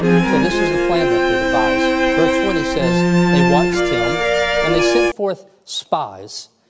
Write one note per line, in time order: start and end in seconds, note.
0.00 0.23 F3
0.00 0.47 C4
0.00 0.21 G#4
0.00 0.97 G#5
0.21 0.48 G3
0.21 0.45 A#4
0.50 0.70 G#3
0.50 1.40 F4
0.50 3.75 C5
0.70 0.94 A#3
0.96 2.79 C4
0.96 2.81 G5
1.40 2.80 E4
2.79 3.72 F3
2.79 4.19 F4
2.79 3.72 A5
3.72 5.12 A#3
3.72 5.12 D5
3.72 4.77 F5
4.19 4.65 A#4
4.66 5.12 F4
4.78 5.12 G#5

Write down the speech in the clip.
So this is the plan that they devised. Verse 20 says, They watched him, and they sent forth spies,